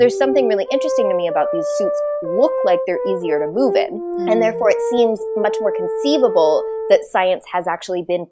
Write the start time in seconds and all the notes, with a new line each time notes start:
0.00 G4
0.64 C5
1.27 D5
2.23 C5
2.90 B4
3.21 A4
3.55 G4
3.87 F4
4.50 A#4
5.17 A4